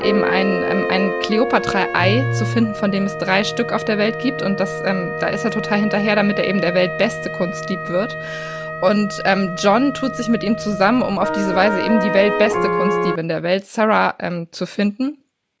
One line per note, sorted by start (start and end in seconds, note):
0.00 1.30 A3
0.00 1.30 C4
0.00 2.61 F4
0.00 1.29 D#5
1.29 11.19 A#3
1.29 1.96 A#3
1.29 2.61 C#5
1.98 2.63 A#2
2.61 11.20 D#3
2.61 12.17 F#4
2.61 11.18 D#5
11.19 12.50 D#4
11.19 11.53 D#4
11.19 11.87 A#4
11.54 11.86 C#4
11.86 12.52 B3
11.86 12.53 D#5
12.19 13.16 G#4
12.53 13.16 F3
12.53 13.16 F4
12.53 13.16 C#5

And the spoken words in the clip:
eben ein, ähm, ein Cleopatra-Ei zu finden, von dem es drei Stück auf der Welt gibt. Und das, ähm, da ist er total hinterher, damit er eben der weltbeste Kunstdieb wird. Und ähm, John tut sich mit ihm zusammen, um auf diese Weise eben die weltbeste Kunstdiebin der Welt, Sarah, ähm, zu finden